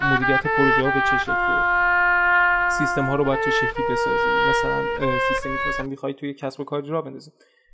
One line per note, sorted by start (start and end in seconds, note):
0.00 0.20 F#4
0.20 0.41 G4
0.44 0.83 A4
0.83 1.25 G4
1.27 3.31 F4
3.31 3.73 A4
3.75 5.00 A#4
5.00 5.41 C5
5.41 5.83 C#5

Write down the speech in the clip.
مدیریت پروژه ها به چه شکلیه سیستم ها رو باید چه شکلی بسازی. مثلا سیستمی که مثلا می‌خوای توی کسب و کاری را بندازی